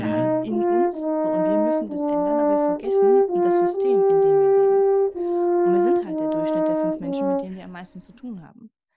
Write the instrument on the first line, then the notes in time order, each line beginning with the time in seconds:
horn
0.00 D#4
0.50 F4
0.93 D#4
1.89 D4
2.83 G4
3.28 F4
3.73 G4
5.14 F4
6.05 D#4
7.01 C#4